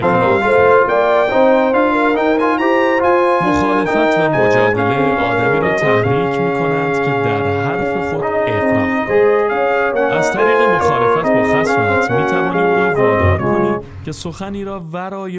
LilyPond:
<<
  \new Staff \with { instrumentName = "trumpet" } { \time 4/4 \tempo 4 = 139 f''2 g''2 | f''4 g''8 gis''8 ais''4 gis''4~ | gis''4 g''4 gis''4 f''4~ | f''4 dis''4 f''2~ |
f''2. dis''4~ | dis''2 f''4 fis''4 | gis''4 cis''4 dis''4 f''4 | fis''4 f''4 dis''4 cis''4 | }
  \new Staff \with { instrumentName = "horn" } { \time 4/4 a'8 ais'8 c''4 d''4 c''4~ | c''8 ais'4. c''2 | ais'2 c''4 gis'4 | ais'4. gis'2~ gis'8~ |
gis'1~ | gis'4 c''4 cis''2 | c''4 ais'4 gis'2 | fis'4 gis'4. fis'8 f'4 | }
  \new Staff \with { instrumentName = "trombone" } { \time 4/4 c'4 f'2 dis'4 | f'4 dis'8 f'8 g'4 f'4~ | f'4 dis'2 cis'4~ | cis'4. c'8 cis'2~ |
cis'2. dis'4~ | dis'4 gis'2 cis'8 dis'8 | f'2 dis'4 cis'8 c'8 | cis'2 c'4 gis4 | }
  \new Staff \with { instrumentName = "tuba" } { \time 4/4 f8 g8 a4 ais4 c'4 | d'4 dis'4 e'4 f'4 | d'4 dis'4 gis4 cis'8 c'8 | ais8 gis8 fis8 gis8 cis2~ |
cis2 cis'2 | c'4 gis4 cis'4 ais4 | a4 ais4 c'4 cis'4 | ais4 gis8 fis8 gis8 fis,8 cis4 | }
>>